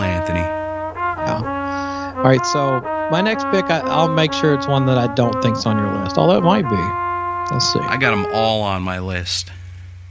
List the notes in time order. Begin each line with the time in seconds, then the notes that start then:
0.00 D#4
0.95 F4
1.17 D#4
1.43 C#4
2.13 C4
2.35 F4
2.83 D#4
3.31 C#4
3.80 C4
4.26 C#4
5.22 C4
5.63 C#4
6.38 C4
6.62 F4
8.02 G#4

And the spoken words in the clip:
Anthony. Yeah. All right, so my next pick, I, will make sure it's one that I don't think's on your list, although it might be. Let's see. I got them all on my list.